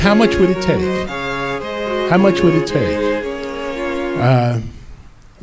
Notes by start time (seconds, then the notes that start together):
0.00 C#4 F4 G#4 C#5
0.52 F#3 F#4 A#4
0.80 C5 D#5
1.06 C#3 G#4 C#5 F5
1.60 G#3 C5 D#5
1.86 F#4
2.12 C#3 F4 G#4 C#5
2.66 G#3 D#4 C5
3.21 A#3 C#4 C#5
3.75 F4